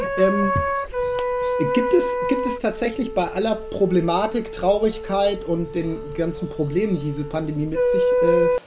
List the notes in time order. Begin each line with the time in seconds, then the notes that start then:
0.00 C#5
0.92 B4
2.59 A4
7.73 B4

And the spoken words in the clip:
Ähm, Gibt es, gibt es tatsächlich bei aller Problematik, Traurigkeit und den ganzen Problemen, die diese Pandemie mit sich äh,